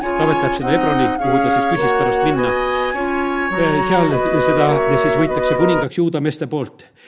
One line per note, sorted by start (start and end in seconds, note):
0.00 0.59 C#3
0.00 0.60 F4
0.00 0.59 C#5
0.00 0.58 G#5
0.59 1.18 C4
0.59 1.19 D#4
0.59 1.17 D#5
0.59 1.18 F#5
1.18 1.75 C#4
1.18 1.77 G#4
1.18 2.36 C#5
1.18 1.76 F5
1.75 2.34 A#3
1.75 2.94 F#4
1.75 2.34 F#5
2.34 2.93 B3
2.34 2.94 D#5
2.34 3.50 G#5
2.93 3.49 C#4
2.93 3.50 F4
2.93 4.10 C#5
3.49 4.08 F#3
3.49 5.83 F#4
3.49 4.10 A#5
4.10 4.66 B3
4.10 4.67 B4
4.10 4.68 D#5
4.66 5.24 A#3
4.66 5.25 C#5
4.66 5.26 E5
5.26 5.84 B3
5.26 5.58 B4
5.26 5.84 D#5
5.58 5.84 A#4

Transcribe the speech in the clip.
Taavet läheb sinna Hebroni, kuhu ta siis küsis pärast minna seal seda siis võitakse kuningaks juuda meeste poolt.